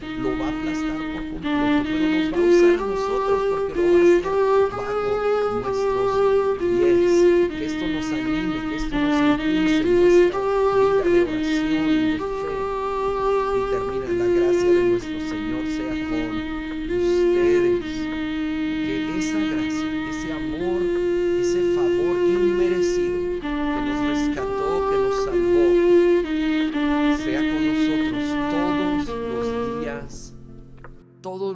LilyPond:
\new Staff \with { instrumentName = "viola" } { \time 4/4 \tempo 4 = 64 dis'4. d'8 dis'8 f'8 g'4 | f'8 g'8 gis'4 g'4 f'4 | dis'4. d'8 dis'8 f'8 g'8. f'16 | dis'4 g'2 f'4 |
dis'2 f'4 dis'4~ | dis'2 f'2~ | f'4 d'4 g'4 f'4 | dis'8 d'8 dis'4 d'4 ais4 | }